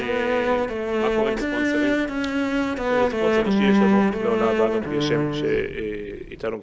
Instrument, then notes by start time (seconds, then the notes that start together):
cello
0.00 B3
0.68 A3
1.40 D4
2.08 C#4
2.77 B3
3.11 A3
3.45 G3
4.12 A3
4.85 D3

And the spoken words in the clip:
אה, מה קורה עם ספונסרים? אה, ספונסר ראשי יש לנו, לעונה הבאה גם גשם, שאיתנו